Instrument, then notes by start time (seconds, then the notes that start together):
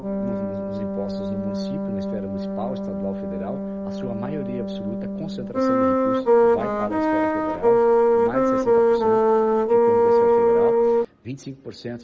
bassoon
0.00 G3
5.53 C4
6.24 A#3
6.57 G#3
6.88 D#4
7.61 A#3
8.32 C4
8.64 A#3
8.98 A3
9.67 A#3